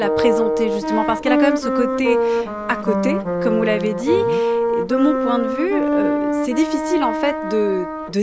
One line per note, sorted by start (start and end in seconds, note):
0.00 0.80 D#3
0.80 1.21 D#4
1.24 1.61 D4
1.61 2.01 C4
2.03 2.44 A#3
2.44 2.84 G#3
2.84 3.23 G3
3.23 4.04 F3
4.04 4.85 A#3
4.88 5.69 C4
5.69 6.49 D4
6.49 8.11 D#4